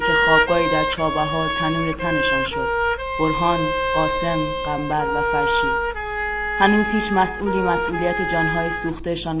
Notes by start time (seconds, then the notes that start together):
0.00 A#4
0.46 C5
0.96 C#5
1.98 C5
2.51 A#4
2.97 C5
4.98 A#4
5.94 G#4
7.45 A#4
7.92 G#4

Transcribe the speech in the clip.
که خوابگاهی در چابهار تنور تنشان شد برهان، قاسم، قنبر و فرشید. هنوز هیچ مسئولی مسئولیت جانهای سوختهشان